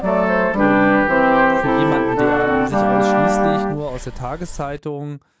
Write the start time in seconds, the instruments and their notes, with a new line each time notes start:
0.00 bassoon F#3, clarinet A3, oboe A4, flute D5
0.28 flute C5
0.52 bassoon G3, clarinet D4, oboe G4, flute B4
1.07 bassoon E3, clarinet C4, flute C5
1.63 bassoon C3, clarinet E4, flute A4
2.15 bassoon D3, clarinet D4, oboe F#4
2.45 clarinet C4
2.70 bassoon G3, clarinet A#3, oboe D4, flute G4